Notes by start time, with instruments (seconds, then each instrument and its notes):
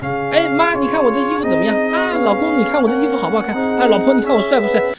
0.00 tuba C#3, trombone C#4, horn G#4, trumpet F5
0.71 tuba C#4, trombone F4, trumpet C#5
1.42 tuba C4, trombone D#4, trumpet D#5
2.09 tuba B3, trombone C#4, trumpet F5
2.83 tuba A#3, horn A#4, trumpet F#5
3.53 tuba C4, trombone D#4, horn G#4
4.22 trombone C#4, tuba C#4, trumpet E5
4.60 trombone B3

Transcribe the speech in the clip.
哎妈，你看我这衣服怎么样啊？老公，你看我这衣服好不好看？啊，老婆，你看我帅不帅？